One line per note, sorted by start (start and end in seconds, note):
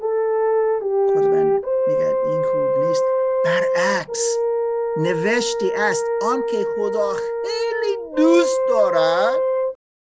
0.00 0.81 A4
0.81 1.62 G4
1.63 4.06 C5
4.08 8.12 A#4
8.12 9.74 C5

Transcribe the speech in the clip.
من میگه این خوب نیست. برعکس نوشتی است آنکه خدا خیلی دوست دارد